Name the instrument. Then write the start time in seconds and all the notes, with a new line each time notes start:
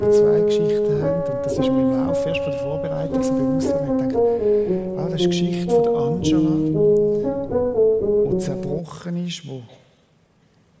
tuba
0.00 G#3
1.01 C#4
1.57 C4
2.05 C#4
3.12 C4
3.65 C#4
3.87 C4
4.14 A#3
4.39 G#3
4.67 F#3
5.17 F3
5.67 A#3
6.22 D#3
6.73 G#3
7.23 C#4
7.50 B3
7.74 A3
8.01 G#3
8.29 F#3